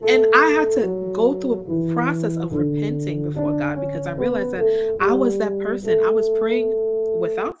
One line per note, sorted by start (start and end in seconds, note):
0.01 0.81 A3
0.81 1.64 F#3
1.67 2.50 E3
2.51 3.34 D3
3.36 3.74 D4
3.74 4.16 C#4
4.17 4.57 B3
4.57 4.98 A3
4.99 5.82 G3
5.84 7.51 A3